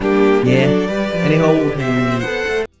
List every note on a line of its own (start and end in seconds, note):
0.00 0.43 G3
0.00 0.45 A#3
0.00 0.43 D4
0.00 0.45 G4
0.43 0.87 F#3
0.43 0.90 D4
0.43 0.88 A4
0.43 1.78 D5
0.87 1.10 G3
0.87 2.23 G4
0.87 1.77 B4
1.12 1.33 F3
1.33 1.55 E3
1.55 1.77 D3
1.77 1.99 C3
1.77 2.66 C5
1.77 2.19 E5
1.99 2.21 C4
2.19 2.43 B3
2.19 2.66 A4
2.19 2.63 F#5
2.47 2.66 A3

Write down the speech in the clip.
yeah. Anywho thì